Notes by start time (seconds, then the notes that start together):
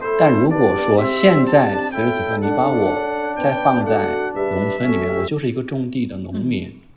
0.00 A3 E4 A4 C5
0.48 B3 D4 G4 D5
0.97 C4 E5
1.46 A5
1.68 D4
1.91 C#4 E4 A4 G5
2.41 D4 F#5
2.89 C#4
3.36 B3 B4 G5
3.83 A3 F#4 F#5
4.34 G3 B4 E5
4.81 A3 C#4 A4
5.06 G4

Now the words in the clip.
但如果说现在此时此刻你把我再放在农村里面，我就是一个种地的农民，